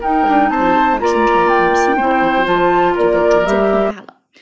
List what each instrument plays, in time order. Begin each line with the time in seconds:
0.00 clarinet D#4, bassoon D#4, oboe A#4, flute G5
0.28 bassoon D4
0.49 bassoon C4, oboe C5, flute A5
0.98 bassoon A#3, clarinet F4, oboe D5, flute A#5
1.48 flute G5
1.96 bassoon C4, clarinet E4, oboe C5
2.43 bassoon F3, clarinet F4, flute A5
2.94 bassoon A#3, oboe A#4, flute D5
3.45 bassoon G3, clarinet G4, flute E5